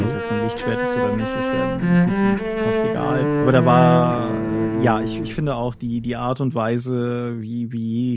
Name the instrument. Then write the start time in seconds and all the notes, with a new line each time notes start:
cello
0.00 A#3
0.60 B3
1.19 C4
1.81 F3
2.08 G3
2.38 A3
2.96 D3
3.51 E3
4.15 A2